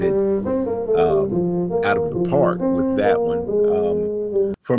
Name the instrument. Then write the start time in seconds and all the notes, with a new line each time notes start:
tuba
0.00 G3
0.45 C4
0.66 A#3
0.86 A3
1.07 G3
1.31 F3
1.70 A#3
2.14 F3
2.59 C4
3.02 A#3
3.47 G#3
4.32 G3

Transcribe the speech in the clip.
it um, out of the park with that one. Um, for